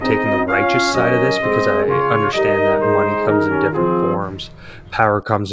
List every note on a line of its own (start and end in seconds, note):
0.00 0.44 C4
0.00 0.48 D#4
0.00 0.25 G#4
0.00 0.47 D#5
0.25 0.48 F#4
0.44 0.91 C#4
0.44 1.40 C#4
0.44 0.95 F4
0.44 0.94 F5
0.93 1.40 F#3
0.93 1.40 A#4
0.93 1.87 D#5
1.40 1.87 G#3
1.40 1.87 C4
1.40 2.33 G#4
1.87 2.33 C#3
1.87 2.34 F4
1.87 2.31 C#5
2.31 2.80 G3
2.31 3.49 D#4
2.31 3.01 A#4
2.31 2.78 D#5
2.80 3.26 G#3
2.80 3.27 C5
3.01 3.48 G#4
3.26 3.72 D#3
3.26 3.73 A#4
3.48 3.72 C#4
3.48 3.71 G4
3.71 4.23 F3
3.71 4.21 C4
3.71 4.17 F4
3.71 4.20 G#4